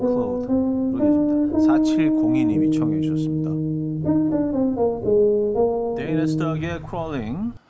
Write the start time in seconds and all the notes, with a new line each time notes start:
0.00 B3
0.47 C4
0.99 D4
1.52 D#4
2.51 D#3
4.05 D#4
4.31 D4
4.52 C4
4.76 A#3
5.04 G#3
5.54 A#3
6.04 D#3